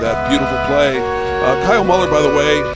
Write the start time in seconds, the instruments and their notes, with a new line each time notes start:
0.00 bassoon G#3, clarinet B3, oboe B4, flute E5
0.92 bassoon A#3, clarinet F#4, oboe C#5, flute F#5
1.83 bassoon B3, oboe B4, flute D5